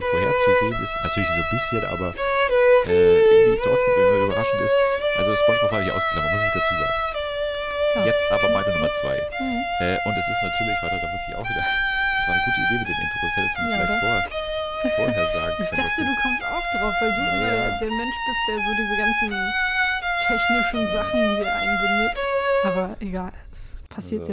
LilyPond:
\new Staff \with { instrumentName = "violin" } { \time 4/4 \tempo 4 = 84 b'4 e''2 cis''8 b'8 | a'4 b'4 cis''4 d''4 | e''2 d''2~ | d''4 f''2. |
g''2 gis''4 f''4 | dis''2 gis''4 f''4~ | f''4 ais''4 gis''4 fis''4 | f''4 dis''4 f''4 cis''4 | }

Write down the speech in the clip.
vorherzusehen ist. Natürlich so ein bisschen, aber äh, irgendwie trotzdem immer überraschend ist. Also SpongeBob habe ich ausgeklammert, muss ich dazu sagen. Ja, Jetzt aber meine Nummer zwei. Äh, und es ist natürlich, warte, da muss ich auch wieder, das war eine gute Idee mit den Intros, hättest du mir Ja, vielleicht oder? vorher, vorher sagen Ich können. dachte, dass du kommst auch drauf, weil du immer Ja. der, der Mensch bist, der so diese ganzen technischen Sachen hier einbindet. Aber egal, es passiert So.